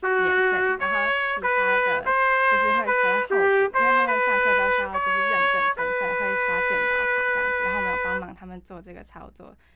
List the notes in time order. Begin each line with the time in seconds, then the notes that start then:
0.02 F#4
0.79 C#5
1.42 B4
2.05 C5
2.85 B4
3.30 G4
3.74 C5
4.07 B4
4.93 C#5
5.77 B4